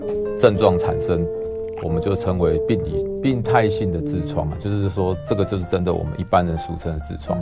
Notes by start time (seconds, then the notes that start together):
0.00 G#3
0.54 A3
1.86 A#3
2.37 A3
2.90 G3
3.44 A3
3.96 D3